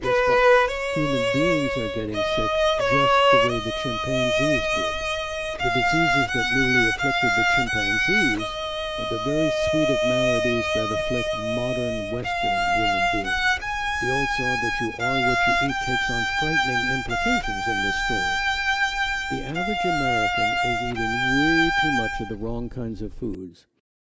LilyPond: \new Staff \with { instrumentName = "violin" } { \time 4/4 \tempo 4 = 86 b'4 cis''2 dis''4 | cis''4 dis''2. | f''4 fis''4 f''4 fis''4 | dis''1~ |
dis''4. f''4. fis''8 gis''8~ | gis''4. f''4 g''4.~ | g''8 f''8 g''2. | f''2 g''2 | }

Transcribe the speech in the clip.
guess what? Human beings are getting sick just the way the chimpanzees did. The diseases that newly afflicted the chimpanzees are the very suite of maladies that afflict modern Western human beings. The old saw that you are what you eat takes on frightening implications in this story. The average American is eating way too much of the wrong kinds of foods.